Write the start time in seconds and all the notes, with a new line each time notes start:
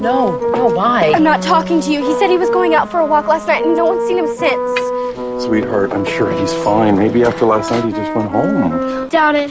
0.00 B3
0.39 A#3
0.81 G#3
1.17 F#3
1.98 B3
2.40 A#3
2.78 G#3
3.56 A#3
4.36 B3
5.13 B2
5.91 E3
7.50 E4
7.90 D#4
8.28 C#4
8.68 C4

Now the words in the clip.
No, no, why? I'm not talking to you. He said he was going out for a walk last night and no one's seen him since. Sweetheart, I'm sure he's fine. Maybe after last night he just went home. Doubt it.